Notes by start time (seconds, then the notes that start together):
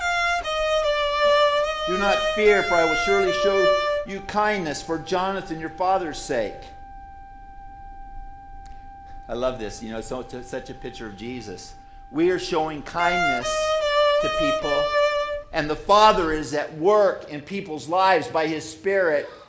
0.00 F5
0.44 D#5
0.83 D5
1.63 D#5
2.45 F5
3.25 D5
4.05 G5
12.99 F5
13.42 D#5
13.81 D5
14.21 D#5
14.62 D5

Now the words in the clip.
Do not fear, for I will surely show you kindness for Jonathan, your father's sake. I love this. You know, it's such a picture of Jesus. We are showing kindness to people, and the Father is at work in people's lives by His Spirit,